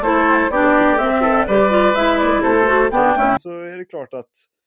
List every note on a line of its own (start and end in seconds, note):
0.00 0.48 A3
0.00 0.51 E4
0.00 0.51 A4
0.00 0.50 C5
0.49 0.97 B3
0.49 0.98 D4
0.49 1.22 G4
0.49 0.98 D5
0.97 1.45 C4
0.97 1.46 C4
0.97 1.46 E5
1.22 1.46 A4
1.47 1.94 G3
1.47 1.69 G4
1.47 2.42 B4
1.47 1.95 D5
1.69 1.93 F4
1.94 2.42 G#3
1.94 2.65 E4
1.94 2.17 E5
2.17 2.41 D5
2.42 2.90 A3
2.42 2.90 A4
2.42 2.90 C5
2.65 2.89 F#4
2.90 3.14 B3
2.90 3.17 D4
2.90 3.37 G5
3.14 3.37 A3
3.14 3.37 C#4
3.14 3.37 E4